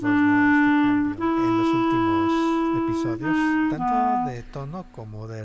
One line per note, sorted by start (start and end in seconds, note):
0.00 1.14 D4
1.17 3.17 E4
3.18 3.75 D#4
3.75 4.32 B3